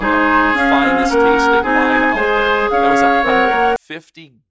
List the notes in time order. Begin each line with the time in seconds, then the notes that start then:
0.00 G#3 D#4 G#4 C5
0.53 C#4 F5
0.82 C4
1.09 A#3 A#4 F#5
1.62 C4 D#4 G#4 G#5
2.14 G#3 G#4 C5
2.69 C#4 C#5 F5
3.23 C4 A#4 F#5
3.50 A#3